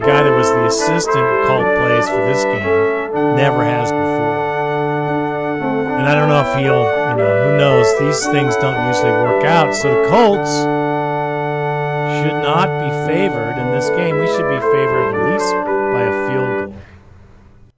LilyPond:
<<
  \new Staff \with { instrumentName = "trumpet" } { \time 4/4 \tempo 4 = 115 a'4. b'8 c''4 d''4 | e''2 fis''2~ | fis''2.~ fis''8. g''16~ | g''8. fis''4 e''2 fis''16~ |
fis''4.~ fis''16 e''2 fis''16~ | fis''1~ | fis''2. e''8 d''8 | c''4 d''8 c''8 b'2 | }
  \new Staff \with { instrumentName = "horn" } { \time 4/4 e'2 a'2 | b'4 a'2.~ | a'2.~ a'8. b'16~ | b'16 cis''8 d''2 cis''8 b'8 a'16~ |
a'8. b'2 a'4~ a'16~ | a'1~ | a'2 b'2 | a'2 g'2 | }
  \new Staff \with { instrumentName = "trombone" } { \time 4/4 c'4. d'8 e'4 d'4~ | d'4 cis'4 d'2~ | d'2~ d'8. a8 d'8.~ | d'16 e'8 fis'8 d'8 b'4 a'8 g'8 fis'16~ |
fis'16 e'8 d'2 cis'4 d'16~ | d'1~ | d'2. e'4~ | e'4 d'2. | }
  \new Staff \with { instrumentName = "tuba" } { \time 4/4 a2~ a8 g8 fis4 | g4 a4 d2~ | d4.~ d16 d'4 c'4 b16~ | b8. a4 g4 a4 d'16~ |
d'16 cis'8 b8 a8 g4 a4 d16~ | d1~ | d4 d'8 cis'8 b8 a8 gis4 | a8 g8 fis4 g2 | }
>>